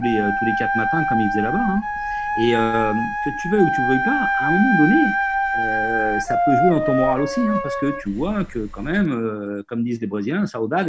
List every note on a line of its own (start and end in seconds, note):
0.00 1.79 G5
1.79 3.57 G#5
3.57 6.25 G5
6.26 6.70 F5
6.70 7.15 D#5
7.15 8.05 C#5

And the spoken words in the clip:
les euh, tous les quatre matins comme il faisait là-bas. hein. Et euh, que tu veuilles ou que tu veuilles pas, à un moment donné, euh, ça peut jouer dans ton moral aussi, hein, parce que tu vois que quand même, euh, comme disent les Brésiliens, saudade.